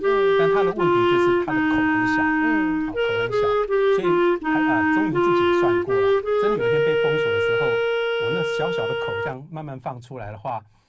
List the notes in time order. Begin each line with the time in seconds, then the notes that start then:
0.00 G4
0.76 F4
1.45 D#4
2.92 A#4
3.29 G#4
3.68 G4
4.00 F4
4.41 D#4
5.11 F4
5.85 G4
6.23 G#4
6.58 A#4